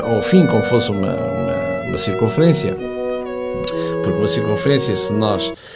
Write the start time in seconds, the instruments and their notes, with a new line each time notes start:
0.00 tuba A#3, horn B3 D5, violin F#5
0.91 horn C#4 C#5, violin E5
1.84 tuba F#3, horn F#4 A#4
2.79 tuba B3, horn B4, violin D#5
3.25 violin C#5
3.69 tuba E3, horn G#4
4.62 tuba F#3, horn F#4 A#4
5.10 horn E4